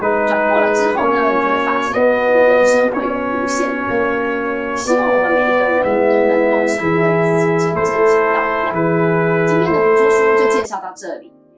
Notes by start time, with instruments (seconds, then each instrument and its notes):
0.00 tuba G#3, trombone D#4, horn G#4, trumpet B4
0.94 tuba A#3, trombone C#4, horn F#4, trumpet C#5
1.93 tuba B3, trombone B3, trumpet D#5
2.92 trombone C#4, trumpet C#5
3.89 tuba A#3
4.84 trombone B3, tuba B3, trumpet D5
5.82 tuba G#3, horn E4, trumpet E5
6.77 tuba E3, trombone E4, horn G#4
7.74 tuba A3, horn A4, trumpet C5
8.71 tuba E3, horn G#4, trumpet B4
9.66 tuba A3, horn A4, trumpet C5